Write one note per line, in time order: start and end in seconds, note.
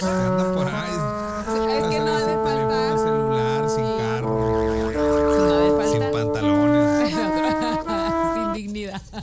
0.00 0.70 F#3
0.70 1.43 G#3
1.45 4.19 A3
4.20 4.92 A2
4.92 6.39 D3
6.39 7.11 D4
7.11 7.84 D#4
7.84 8.57 E4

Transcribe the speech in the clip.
que andan por ahí. Es que no ha de sin teléfono celular, sin Sí. carro, Si no de falta. sin pantalones, Sin dignidad.